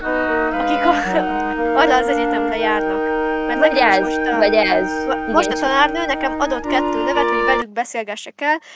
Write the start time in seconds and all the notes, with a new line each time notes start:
0.00 B3 D#4 F#4 D#5
0.26 A#3
0.51 G#3 B4 F5
0.78 D4
1.02 F#3 D#4 A#4 F#5
1.28 G#3
1.56 A#3 F5
2.04 D4
2.53 D#3 D#4
2.59 G5
6.10 D#4
6.38 G#5
6.62 D4 F4 A#5
7.13 A#3 D5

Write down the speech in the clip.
akik a, arra az egyetemre járnak. Mert vagy ez, most a, vagy ez. Most Igen, a tanárnő nekem adott kettő nevet, hogy velük beszélgessek el,